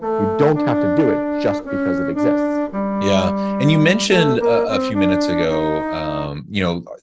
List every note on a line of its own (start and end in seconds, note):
0.00 0.53 A3
0.53 1.63 D4
1.64 2.14 C#4
2.14 2.69 D4
2.72 4.09 G3
4.09 4.36 A3
4.39 4.67 A#3
4.68 4.93 C4
4.93 5.48 D4
5.49 6.29 D#4